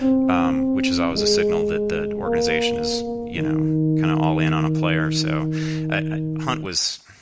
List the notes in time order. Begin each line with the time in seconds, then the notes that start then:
0.00 C4
1.14 G#3
2.24 A#3
3.34 D#3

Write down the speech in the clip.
um, which is always a signal that the organization is, you know, kind of all in on a player. So uh, Hunt was.